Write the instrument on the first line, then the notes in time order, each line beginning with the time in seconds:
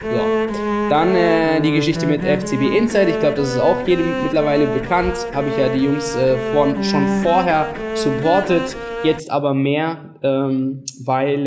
cello
0.02 A3
0.48 G#3
0.94 A3
1.43 D3
1.94 E3
2.20 F#3
2.41 G#3
2.91 A3
3.36 B3
3.89 C4
4.35 A3
4.84 A#3
5.34 A3
5.79 A#3
6.28 A3
6.75 G3
7.25 C4
7.50 A#3
7.76 A3
8.22 D4
8.47 C4
8.72 A#3